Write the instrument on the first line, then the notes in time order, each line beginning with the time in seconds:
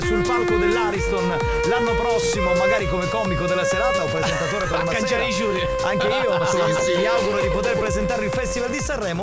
violin
0.00 F4
0.96 A#4
2.35 C5
2.80 C#5
4.68 C5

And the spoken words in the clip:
sul palco dell'Ariston l'anno prossimo, magari come comico della serata o presentatore per una sera. i giuri. Anche io, ma insomma, Sì, sì. mi auguro di poter presentare il Festival di Sanremo,